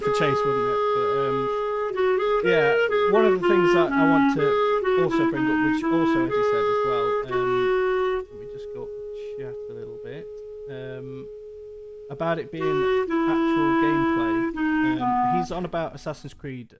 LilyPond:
\new Staff \with { instrumentName = "clarinet" } { \time 4/4 \tempo 4 = 124 gis'1 | fis'8 gis'8 ais'4 gis'8 fis'8 f'4 | cis'4 gis'4 fis'8 e'8 dis'4 | e'4 gis'2 fis'4~ |
fis'4 gis'2.~ | gis'1~ | gis'2 fis'4 e'4~ | e'2 dis'4 b4 | }